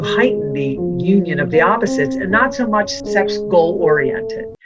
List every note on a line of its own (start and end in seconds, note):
0.00 0.76 G#3
0.76 1.52 F3
1.52 1.85 A#3
1.85 2.23 C4
2.30 3.04 C#4
3.04 3.79 G#3
3.79 4.55 A3